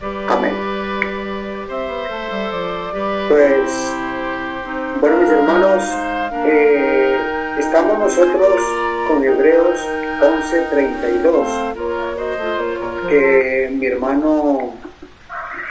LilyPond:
<<
  \new Staff \with { instrumentName = "flute" } { \time 4/4 \tempo 4 = 143 d''1 | e''2 d''2 | c''1 | f''4 dis''8 f''2~ f''8 |
g''2.~ g''8 gis''8 | ais''2 g''2~ | g''2. f''4 | cis''4 dis''4 cis''4 c''4 | }
  \new Staff \with { instrumentName = "oboe" } { \time 4/4 b'1 | c''2. b'4 | g'1 | ais'2 c''4 ais'4~ |
ais'2. c''4 | d''2 ais'2~ | ais'2. c''4 | ais'4 c''4. ais'4 a'8 | }
  \new Staff \with { instrumentName = "clarinet" } { \time 4/4 g'1~ | g'4 a'2 g'4 | e'2. dis'4 | d'4 dis'2 d'4 |
dis'1 | f'2 dis'2~ | dis'2. c'4 | f'4 fis'8 f'2~ f'8 | }
  \new Staff \with { instrumentName = "bassoon" } { \time 4/4 g1 | c'8 b8 a8 g8 f4 g4 | c2. c'4 | ais8 gis8 g4 gis4 ais4 |
dis2 dis'8 d'8 c'4 | ais2 dis2~ | dis4 dis'4 cis'4 a4 | ais4. a8 ais8 ais,8 f4 | }
>>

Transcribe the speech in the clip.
Amén. Pues, bueno, mis hermanos, eh, estamos nosotros con Hebreos 11:32, que mi hermano